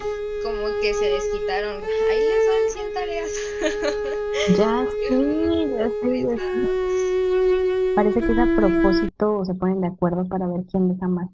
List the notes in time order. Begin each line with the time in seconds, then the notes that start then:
0.00 G#4
1.82 A4
2.74 G#4
6.36 F#4
8.20 E4